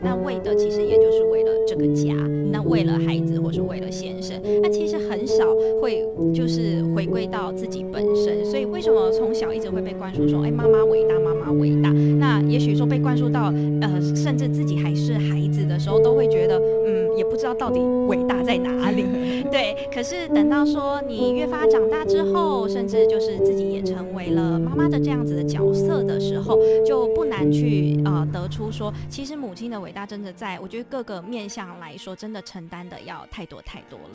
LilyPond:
\new Staff \with { instrumentName = "tuba" } { \time 4/4 \tempo 4 = 68 fis8 gis8 a4 d4 e4 | fis4 gis4 a4 e4 | fis4 gis4 a4 fis8 d8 | a4 d2.~ |
d2 a2 | b2 cis'4 d'8 cis'8 | b8 a8 g4 a8 g8 fis8 e8 | d4 g4 a4 d4 | }